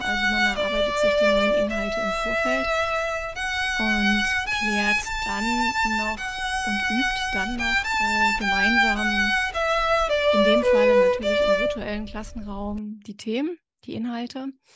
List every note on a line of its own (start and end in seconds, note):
0.00 0.55 F#5
0.55 1.67 D5
1.69 3.35 E5
3.35 4.46 F#5
4.46 5.02 G#5
5.04 6.16 A5
6.17 7.57 F#5
7.58 7.84 G5
7.84 8.40 A5
8.40 8.96 G5
8.96 9.52 F#5
9.54 10.09 E5
10.09 10.62 D5
10.62 11.18 B4
11.22 11.78 D5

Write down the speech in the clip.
Also man erarbeitet sich die neuen Inhalte im Vorfeld und klärt dann noch und übt dann noch äh, gemeinsam, in dem Falle natürlich im virtuellen Klassenraum, die Themen, die Inhalte.